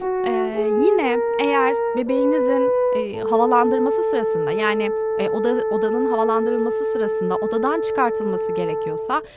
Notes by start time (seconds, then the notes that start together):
0.00 F#4
0.53 G#4
1.01 A#4
2.06 B4
3.12 A4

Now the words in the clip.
ee, yine eğer bebeğinizin e, havalandırması sırasında yani e, oda odanın havalandırılması sırasında odadan çıkartılması gerekiyorsa